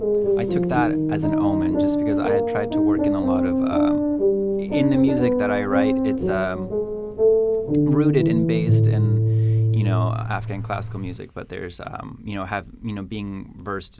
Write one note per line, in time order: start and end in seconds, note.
0.00 0.23 G#3
0.23 0.48 G3
0.48 0.72 F3
0.72 1.22 D#3
1.22 1.72 D#4
1.74 2.23 D4
2.24 2.70 A#3
2.70 2.95 D#4
2.98 3.22 D4
3.22 3.71 C4
3.72 4.19 D4
4.19 4.68 G3
4.71 4.93 D4
4.93 5.06 C4
5.08 5.19 D4
5.19 5.68 B3
5.70 6.19 C4
6.21 6.70 F#3
6.70 7.17 G#3
7.17 7.67 A3
7.67 8.17 D3
8.17 8.67 E3
8.67 10.15 A2